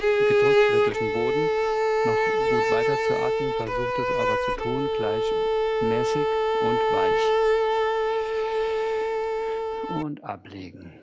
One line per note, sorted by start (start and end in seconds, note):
0.00 0.91 G#4
0.93 3.66 A4
3.67 4.57 B4
4.58 10.02 A4